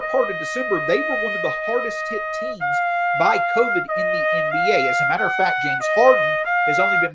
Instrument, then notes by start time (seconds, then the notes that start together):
trumpet
0.00 D#5
2.60 F5
3.87 D#5
4.51 F5
5.16 F#5
5.80 D#5
6.45 F5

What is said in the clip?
part of December, they were one of the hardest hit teams by COVID in the NBA. As a matter of fact, James Harden has only been